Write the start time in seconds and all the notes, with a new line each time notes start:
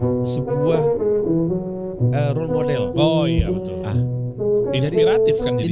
0.00 B2
0.46 B3
0.73 A#3
0.98 G#3
1.25 E3
1.48 F#3
1.99 B2
2.48 B3
2.93 E3
3.46 F#3
3.92 B2
4.38 G#3
4.65 C#4
4.93 A3
5.38 B3